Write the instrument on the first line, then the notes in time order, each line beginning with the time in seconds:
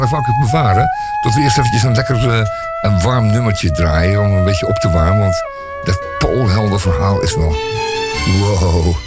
flute
0.00 G#5
0.47 F#5
0.92 G#5
1.82 E5
3.64 D#5
4.55 E5
5.44 C#5
6.83 B4
7.30 A4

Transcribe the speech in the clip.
dat wou ik het bewaren. Tot we eerst eventjes een lekker een warm nummertje draaien om een beetje op te warmen, want dat Poolhelden verhaal is wel wow,